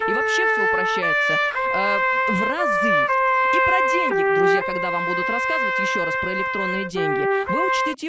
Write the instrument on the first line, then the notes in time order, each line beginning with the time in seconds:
trumpet
0.00 A4
1.01 D5
1.54 C5
2.57 D5
3.08 C5
4.10 G4
4.60 C5
6.95 G4
7.47 C5